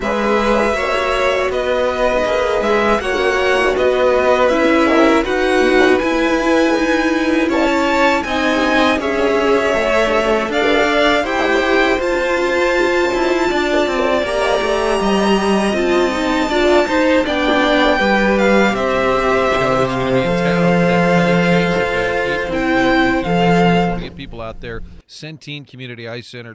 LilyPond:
<<
  \new Staff \with { instrumentName = "violin" } { \time 4/4 \tempo 4 = 80 e''2 dis''4. e''8 | fis''4 dis''4 e''4 fis''4 | gis''2 a''4 gis''4 | e''2 f''4 g''4 |
a''2. ais''4~ | ais''4 a''2 g''4~ | g''8 f''8 e''4. f''4.~ | f''2 g''4 f''4 | }
  \new Staff \with { instrumentName = "violin" } { \time 4/4 b'4 cis''4 b'2 | cis''4 b'4. ais'8 b'4~ | b'2 cis''4 dis''4 | cis''2 d''4 c''4~ |
c''2 d''2 | dis''2 d''8 c''8 d''4 | b'4 c''2.~ | c''1 | }
  \new Staff \with { instrumentName = "viola" } { \time 4/4 gis'4 fis'2 gis'4 | fis'2 e'4 fis'4 | e'2. dis'4 | gis'4 a'2 g'4 |
f'2. g'4~ | g'4 f'8 dis'8 f'8 dis'8 d'4 | g'2. a'4~ | a'2 e'4 a'4 | }
  \new Staff \with { instrumentName = "cello" } { \time 4/4 gis4 ais4 b4 ais8 gis8 | ais4 b4 cis'4 dis'4 | e'4 dis'4 cis'4 c'4 | cis'4 a4 d'4 e'4 |
f'4. e'8 d'8 c'8 ais8 a8 | g4 c'4 d'8 dis'8 b4 | g4 c'4 c4 f4~ | f4 f'4 c'4 f4 | }
>>